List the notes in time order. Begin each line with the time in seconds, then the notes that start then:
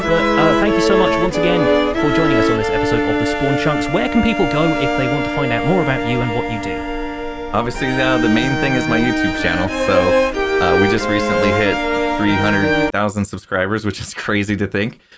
0.00 G#3 E4 B4 E5
0.65 A3 A4 C#5
1.29 B3 D4 G#4 D5
1.93 C#4 E4 A4 E5
2.59 D4 F5
3.87 A#3 A#4
7.74 D#4 G5
8.41 D#3
9.04 D#4
9.37 D4
9.67 C4 C5 G#5
10.32 A#3 G4 G5
10.97 G#3 C5 F5
11.62 A#3 D4 A#4
12.27 D#3 D#4 G5
12.61 D4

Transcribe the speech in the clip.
But uh, thank you so much once again for joining us on this episode of The Spawn Chunks. Where can people go if they want to find out more about you and what you do? Obviously, uh, the main thing is my YouTube channel. So uh, we just recently hit 300,000 subscribers, which is crazy to think.